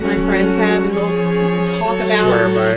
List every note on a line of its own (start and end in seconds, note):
0.00 0.93 F#3
0.00 0.88 A3
0.00 0.92 C#4
0.00 0.91 F#4
0.88 1.84 F3
0.88 1.80 C#4
0.88 1.84 G#4
0.88 2.74 C#5
1.84 2.74 F#3
1.84 2.74 F#4
1.84 2.74 A4